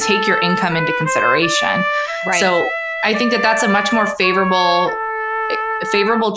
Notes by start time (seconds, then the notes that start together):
0.00 A4
0.70 B4
1.05 C5
1.41 D5
2.07 E5
3.13 D5
4.21 C#5
4.86 A4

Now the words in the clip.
take your income into consideration. Right. So I think that that's a much more favorable, eh, favorable